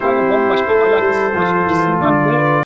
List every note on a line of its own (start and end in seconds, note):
0.00 0.67 C4
0.00 1.33 E4
0.00 0.67 G4
0.00 1.99 C5
0.67 1.00 A3
0.67 2.34 A4
1.00 1.33 G3
1.34 1.66 F3
1.34 2.63 F4
1.66 1.99 E3
2.00 2.63 D3
2.00 2.63 D5
2.35 2.63 B4